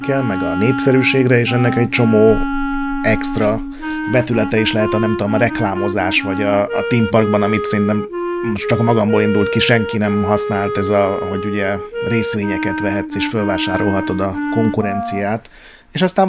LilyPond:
\new Staff \with { instrumentName = "clarinet" } { \time 4/4 \tempo 4 = 126 cis'2. c'4 | cis'1 | dis'4 cis'8 dis'8 f'4 cis'8 dis'8 | f'8 dis'8 cis'4 ais'4 gis'4~ |
gis'4 f'4 gis'4 ais'4~ | ais'4 gis'2.~ | gis'4 ais'4 dis'4. d'8 | dis'2 d'4 ais4 | }